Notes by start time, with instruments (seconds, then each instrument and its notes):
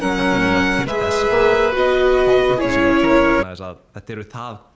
0.00 bassoon F#3, viola C#4, oboe A#4, violin F#5
0.84 bassoon G#3, viola G#4, oboe B4, violin E5
1.29 bassoon A#3
1.71 bassoon B3, viola F#4, violin D#5
2.57 bassoon C#4, viola E4, oboe G#4, violin C#5
3.02 oboe A#4